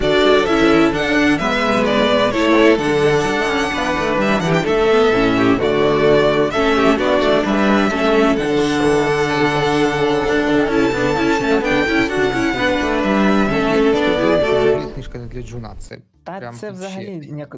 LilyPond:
<<
  \new Staff \with { instrumentName = "violin" } { \time 4/4 \tempo 4 = 129 d''4 e''4 fis''4 e''4 | d''4 cis''4 fis''2~ | fis''4 e''8 fis''16 g''16 e''2 | d''2 e''4 d''4 |
e''2 fis''2~ | fis''2. a''4~ | a''4 g''4 fis''2 | e''2 d''2 | }
  \new Staff \with { instrumentName = "violin" } { \time 4/4 a'2. b'4~ | b'4 a'2. | b'4. g'8 a'4. g'8 | fis'2 a'8 g'8 fis'4 |
b'4 a'2.~ | a'1~ | a'2. b'4~ | b'4 a'4. gis'8 a'4 | }
  \new Staff \with { instrumentName = "viola" } { \time 4/4 fis'4 e'4 d'4 b4~ | b4 e'4 d'2~ | d'2~ d'8 b8 cis'4 | a2 cis'4 d'4~ |
d'4 cis'4 d'2~ | d'2. e'8 d'8 | e'8 cis'8 d'8 e'8 fis'8 e'8 d'4~ | d'4 cis'4 d'8 e'8 fis'4 | }
  \new Staff \with { instrumentName = "cello" } { \time 4/4 d'4 cis'4 d'4 gis4~ | gis4 a4 d4 d'8 cis'8 | b8 a8 g8 e8 a4 a,4 | d2 a4 b8 a8 |
g4 a4 d2~ | d2 d'4 cis'8 b8 | cis'8 a8 b8 cis'8 d'8 cis'8 b8 a8 | g4 a4 b4 a4 | }
>>